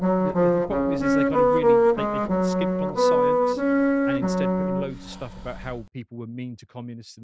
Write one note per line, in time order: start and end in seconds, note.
0.00 0.32 F#3
0.33 0.66 F3
0.69 0.99 C#3
0.99 1.31 C#4
1.32 1.61 B3
1.61 1.93 A#3
1.96 2.28 G#3
2.28 2.92 F#3
2.94 3.55 B3
3.55 4.20 C#4
4.21 4.86 F#3